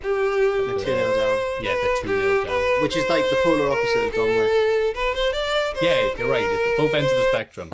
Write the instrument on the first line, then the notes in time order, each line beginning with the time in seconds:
violin
0.02 G4
0.83 C5
1.63 B4
2.06 G4
2.47 B4
2.90 C5
3.69 A#4
4.12 A4
4.94 B4
5.14 C5
5.32 D5
5.74 C5
6.16 A#4
6.98 C5